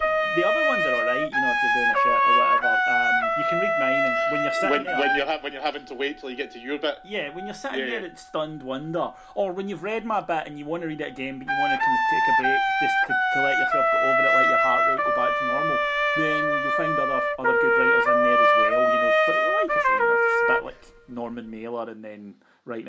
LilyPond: \new Staff \with { instrumentName = "trumpet" } { \time 4/4 \tempo 4 = 93 dis''2 gis''4 cis''4 | fis''4 e''2~ e''8 fis''16 g''16 | fis''1~ | fis''1~ |
fis''4.~ fis''16 g''8 a''4 g''8.~ | g''16 fis''4 e''2 d''8.~ | d''2. ais'4 | d''4 dis''4. d''16 c''16 ais'4 | }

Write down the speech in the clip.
the other ones are alright, you know, if you're doing a shit or whatever. Um, you can read mine, and when you're sitting When, there. when you're ha- when you're having to wait till you get to your bit. yeah, when you're sitting Yeah. there at stunned wonder, or when you've read my bit and you want to read it again, but you want to kind of take a break just to, to let yourself go over it, let your heart rate go back to normal, then you'll find other other good writers in there as well, you know. But like I say, you know, it's a bit like Norman Mailer and then writing